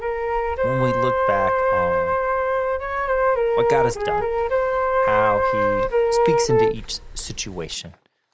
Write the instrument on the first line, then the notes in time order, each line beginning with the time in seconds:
flute
0.00 A#4
0.57 C5
2.79 C#5
3.07 C5
3.35 A#4
3.95 G#4
4.21 A#4
4.49 C5
5.90 A#4
6.46 A4